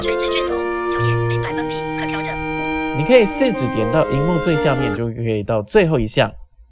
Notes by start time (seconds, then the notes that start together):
0.00 A3 F4 C5 F5
0.27 D#5
0.46 A#3 D5
0.53 A#4
0.98 A#2
1.47 D#3 D#4 G5
2.58 D#4
3.30 D4
3.52 C4 C5
3.78 A#3
4.00 G#3 F5
4.51 A#3 D4 A#4
4.73 G#4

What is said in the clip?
垂直卷轴九页零百分比可调整，你可以四指点到荧幕最下面，就可以到最后一项。